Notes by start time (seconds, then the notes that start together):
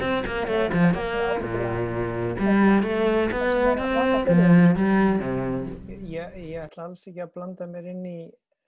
0.00 C4
0.26 A#3
0.47 A3
0.73 F3
0.94 A#3
1.41 A#2
2.39 G3
2.82 A3
3.31 B3
3.78 C4
4.28 F3
4.75 G3
5.19 C3